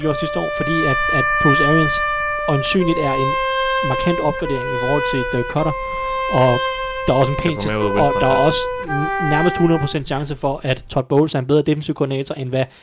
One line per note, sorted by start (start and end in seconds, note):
0.00 2.78 D5
2.78 4.43 C5
4.43 5.55 B4
5.57 7.78 C5
7.78 8.86 B4
8.86 9.97 G4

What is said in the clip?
gjorde sidste år, fordi at, at Bruce Arians øjensynligt er en markant opgradering i forhold til Dirk Cutter, og der er også en pæn, af og Winston, der er også nærmest 100% chance for, at Todd Bowles er en bedre defensiv koordinator, end hvad